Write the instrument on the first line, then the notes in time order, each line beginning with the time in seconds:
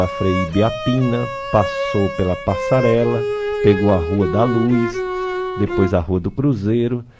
violin
0.00 C#5
0.52 D#5
1.00 C#5
2.47 C5
2.98 G#4
4.19 F#4
4.70 F4
4.93 F#4
5.68 F4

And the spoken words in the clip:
a Frei Ibiapina, passou pela passarela, pegou a Rua da Luz, depois a Rua do Cruzeiro,